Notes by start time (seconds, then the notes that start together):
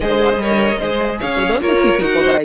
0.00 G#3 G#4 C5 D#5
0.36 G3 A#4 C#5
0.79 G#3 G#4 C5
1.19 C#4 C#5 F5
1.59 A#3 F4 A#4 C#5
1.99 D#4 F#4 F#5
2.20 C5